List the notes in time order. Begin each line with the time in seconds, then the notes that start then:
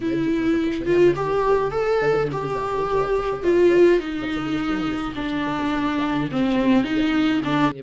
0.01 E4
0.85 F4
1.15 G4
1.71 A4
2.32 G4
3.43 F4
3.99 D#4
5.15 D4
6.31 C4
6.84 D#4
7.44 D4